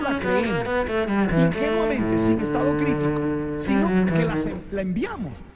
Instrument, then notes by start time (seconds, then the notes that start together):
cello
0.00 C#4
0.23 B3
0.44 A#3
0.65 B3
0.87 A3
1.07 G3
1.31 E3
1.53 A3
1.97 A2
2.37 D3
3.66 G3
3.86 F#3
4.09 E3
4.28 D#3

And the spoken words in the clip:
la creemos ingenuamente, sin estado crítico, sino que la, la enviamos,